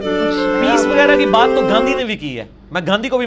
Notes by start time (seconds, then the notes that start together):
0.00 F#3 D4 A4 D5
0.36 C5
0.69 G3 B4
1.02 G4
1.33 A3 C4 C5
1.67 F#4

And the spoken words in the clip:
کچھ پیس وغیرہ کی بات تو گاندھی نے بھی کی ہے۔ میں گاندھی کو بھی